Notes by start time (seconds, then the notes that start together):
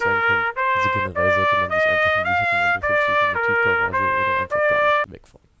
0.00 A#4
0.56 C5
1.15 D5
1.69 D#5
2.24 F5
2.82 D5
3.35 A#4
3.92 C5
4.51 D5